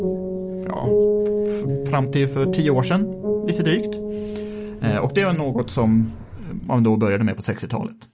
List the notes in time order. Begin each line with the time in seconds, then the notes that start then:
0.00 F#3
0.84 G#3
1.63 C#3
2.42 F#3
3.22 G#3
4.82 C#3